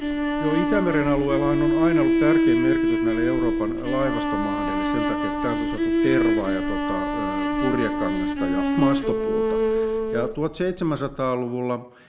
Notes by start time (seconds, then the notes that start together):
0.00 D4
1.28 E4
3.84 D4
5.77 E4
6.45 D4
8.36 C#4
9.02 A3